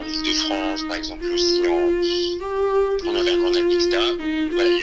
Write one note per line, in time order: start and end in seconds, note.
0.00 1.18 D#4
1.20 2.40 F4
2.40 3.00 G4
3.02 4.19 F4
4.19 4.49 D#4
4.51 4.81 F4